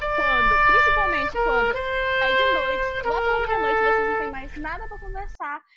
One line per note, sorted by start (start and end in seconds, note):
0.00 1.30 D5
1.34 1.74 A#4
1.74 3.04 C5
3.04 3.47 A#4
3.47 4.34 A4